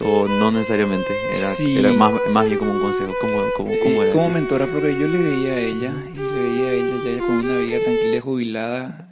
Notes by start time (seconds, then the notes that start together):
0.01 A4
0.25 B4
0.52 C5
1.83 B4
2.36 A4
2.48 G4
2.60 F#4
3.09 B4
3.68 A4
4.17 F#4
6.16 G4
7.19 F4
7.42 G4
7.69 A4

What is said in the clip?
¿O no necesariamente? Era, Sí. era más, más bien como un consejo. ¿Cómo, cómo, cómo Eh, era? como que- mentora, porque yo le veía a ella y le veía a ella ya con una vida tranquila y jubilada.